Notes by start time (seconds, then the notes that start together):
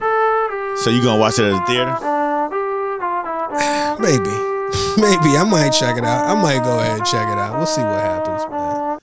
0.00 A4
0.49 G4
1.51 F4
1.76 E4
2.02 D4
2.50 G4
3.00 F4
3.24 E4
3.50 D4
3.98 G4
5.00 F4
5.48 D#4
6.01 D4
6.51 D#4
6.99 F4
7.52 D#4
8.50 D4